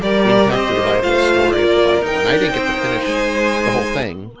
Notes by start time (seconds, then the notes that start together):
0.00 G3 G4 A#4 D5
0.49 C4 C5 D#5
0.78 A#3
1.01 A3 F4 F5
1.52 A#3 A#4 D5
2.01 D#4 G5
2.29 D4
2.51 C4 C5
2.77 A#3
3.04 G#3 G#5